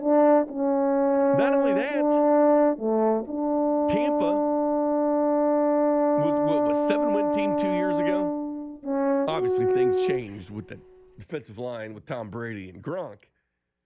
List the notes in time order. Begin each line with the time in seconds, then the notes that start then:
0.00 D4
0.48 C#4
1.88 D4
2.78 A3
3.27 D4
8.83 C#4
9.30 F#4